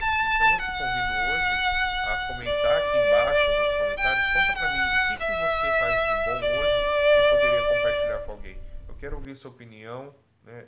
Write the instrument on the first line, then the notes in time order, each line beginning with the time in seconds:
violin
0.00 A5
0.58 F#5
2.45 D5
3.96 G5
4.55 F#5
5.20 E5
6.41 D5